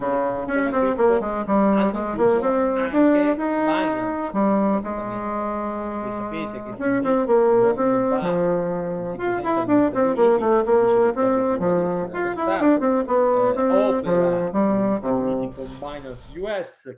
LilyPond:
\new Staff \with { instrumentName = "bassoon" } { \time 4/4 \tempo 4 = 124 cis4 cis'8 c'8 ais8 gis8 g4 | gis8 ais8 c'4 d'4 dis'4~ | dis'4 g4 gis2~ | gis2 cis'8 c'8 ais4 |
c'4 f2 f'8 e'8 | d'8 c'8 ais8 a8 ais4 c'4 | f4 f'8 e'8 d'8 c'8 b4 | c'4 f4 g4 c4 | }